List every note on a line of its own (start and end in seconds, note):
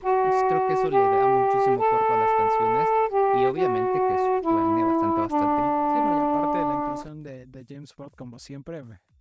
0.02 0.89 F#4
0.89 1.77 G4
1.77 3.08 A4
3.08 3.53 G4
3.53 4.41 F#4
4.41 5.27 E4
5.27 7.03 D4